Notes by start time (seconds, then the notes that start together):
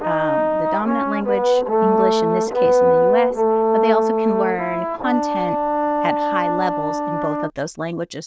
0.00 D#4
0.84 C#4
1.23 B3
1.67 A3
2.52 B3
3.33 A3
4.58 E4
5.02 D4